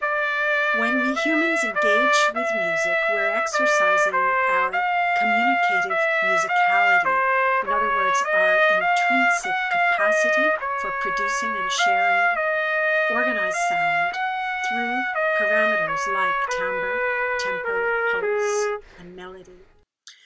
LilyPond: \new Staff \with { instrumentName = "trumpet" } { \time 4/4 \tempo 4 = 102 d''2 e''4 d''4 | e''2 d''4 c''4 | f''2 e''4 f''4 | c''4 cis''4 dis''4 f''4 |
fis''8 f''8 dis''4 cis''2 | f''4 dis''2 f''4 | fis''4.~ fis''16 dis''4~ dis''16 cis''4 | b'2 ais'4 gis'4 | }